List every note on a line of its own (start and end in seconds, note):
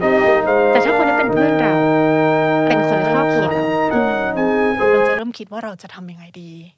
0.00 0.23 C4
0.00 0.88 D#4
0.00 0.43 G4
0.00 0.43 D#5
0.24 0.45 A#3
0.45 0.84 G#3
0.45 0.86 C5
0.45 1.33 F5
0.84 1.27 A#3
0.84 4.34 A#4
0.90 1.27 D4
1.27 3.46 D#3
1.27 4.75 D#4
1.35 3.50 G5
3.46 3.90 D#4
3.46 3.90 A#5
3.90 4.35 C#4
3.90 4.33 F#5
4.34 4.78 C4
4.34 4.76 G#4
4.34 5.19 G#5
4.76 5.19 G#3
4.76 5.19 G#4
4.76 5.19 C5